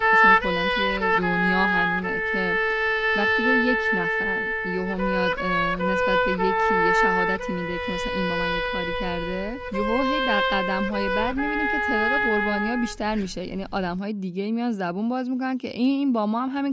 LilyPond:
\new Staff \with { instrumentName = "oboe" } { \time 4/4 \tempo 4 = 148 a'4 b'4. a'8 gis'4~ | gis'4 a'2.~ | a'1~ | a'16 b'4 cis''4 b'4. a'16~ |
a'2~ a'16 b'4.~ b'16~ | b'1 | c''2. b'4 | gis'1 | }